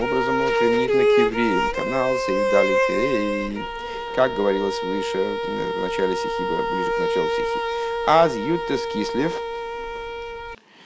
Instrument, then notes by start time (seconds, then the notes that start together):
violin
0.00 A#4
0.87 G#4
1.32 A#4
1.73 C5
3.54 A#4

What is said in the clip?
образом применительно к евреям. Канал сейв далит. Как говорилось выше, в начале стихи, ближе к началу стихи. Аз ютес кислев.